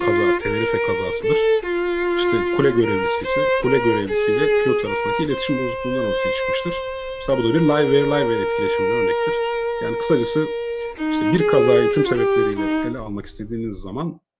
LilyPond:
\new Staff \with { instrumentName = "violin" } { \time 4/4 \tempo 4 = 148 f'4 ais'2 a'4 | f'2. ais'4 | c''4 ais'4 gis'2 | ais'4 c''2.~ |
c''2 ais'2~ | ais'1~ | ais'2. dis'4 | gis'4. g'16 f'16 g'4 dis'4 | }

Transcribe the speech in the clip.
kaza Tenerife kazasıdır. İşte kule görevlisi ise kule görevlisiyle pilot arasındaki iletişim bozukluğundan ortaya çıkmıştır. Mesela bu da bir live air live air etkileşimine örnektir. Yani kısacası işte bir kazayı tüm sebepleriyle ele almak istediğiniz zaman